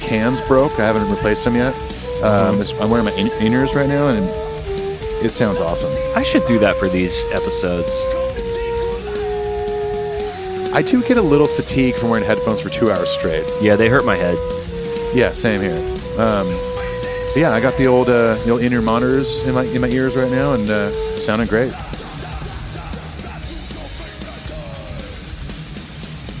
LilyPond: \new Staff \with { instrumentName = "horn" } { \time 4/4 \tempo 4 = 90 a'2. b'4 | a'2. g'8 a'8 | b'8 c''2 ais'4 c''8~ | c''8 ais'4 gis'2 fis'8~ |
fis'8 ais'4 b'4. cis''4 | b'2 ais'4 fis'4 | b'1 | a'2 b'4 a'4 | }